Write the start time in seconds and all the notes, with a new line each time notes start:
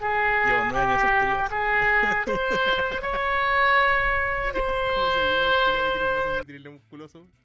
0.00 G#4
0.73 G4
1.50 G#4
2.27 C5
3.01 C#5
4.54 C5